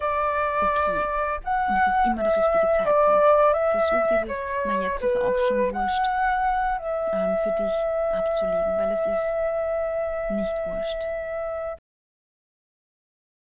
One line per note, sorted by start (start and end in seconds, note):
0.00 1.40 D5
1.44 2.15 F#5
2.16 2.85 E5
2.85 3.53 D5
3.53 4.24 E5
4.28 4.99 C#5
5.00 5.72 B4
5.72 6.78 F#5
6.78 11.78 E5